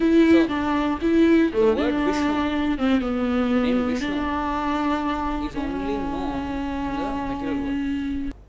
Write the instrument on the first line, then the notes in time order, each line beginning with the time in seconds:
viola
0.00 E4
0.48 D4
1.01 E4
1.53 A3
1.76 D4
2.77 C4
3.00 B3
4.00 D4
5.54 C#4